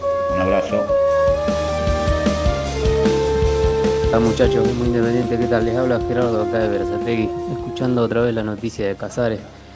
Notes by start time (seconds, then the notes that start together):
0.00 C#5
0.70 D5
0.87 C#5
1.35 D5
2.72 A4
4.39 G4
4.79 F4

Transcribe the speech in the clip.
Un abrazo. Hola muchachos, es muy independiente, ¿qué tal? Les habla Gerardo acá de Berazategui, escuchando otra vez la noticia de Casares.